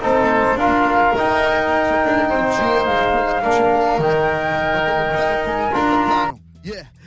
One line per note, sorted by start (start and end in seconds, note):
0.00 0.55 C4
0.00 0.57 D#4
0.00 0.58 A4
0.00 0.58 C5
0.55 1.12 D4
0.55 1.15 F4
0.55 2.29 A#4
0.55 1.15 F5
1.15 3.42 D#4
1.15 2.04 D#4
1.15 2.85 G5
2.04 2.30 D4
2.29 2.58 C4
2.29 3.42 C5
2.60 2.87 A#3
2.85 3.41 G#3
2.85 4.00 F5
3.41 3.98 A#3
3.41 3.99 D4
3.41 6.28 A#4
3.98 5.12 D#3
3.98 5.71 D#4
3.98 5.44 G5
5.14 5.71 D#4
5.46 5.74 G#5
5.71 6.30 D4
5.71 6.28 F4
5.71 6.30 A#5